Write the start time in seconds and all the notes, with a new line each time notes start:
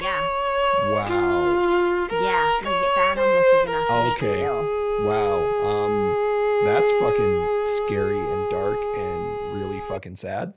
0.00 C#5
1.08 F4
2.09 A#4
2.64 C#5
3.16 C5
3.66 A#4
4.20 G#4